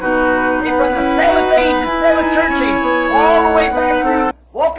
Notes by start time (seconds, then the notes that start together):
0.00 B2 D#4 F#4 B4
0.63 B3 B4 F#5
0.92 C#4 E4
1.24 D#4 F#4
1.54 B3 D#4
1.82 E4 G#5
2.19 D#4
2.49 C#4 C#5
2.81 B3
3.09 A3 F#5
3.70 B3 D#4 B4
4.02 C4 A4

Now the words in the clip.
See, from the seventh age, the seventh church age, all the way back to woke